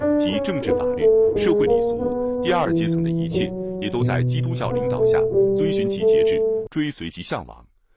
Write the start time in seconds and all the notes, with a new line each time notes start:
0.00 D4
0.31 C#4
0.67 B3
0.99 A3
1.34 G#3
1.66 A#3
1.98 B3
2.64 E3
3.33 F#3
3.99 B2
4.69 B3
4.97 A3
5.32 G3
5.99 A3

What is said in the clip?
即政治、法律、社会礼俗第二阶层的一切，也都在基督教领导下遵循其节制，追随其向往。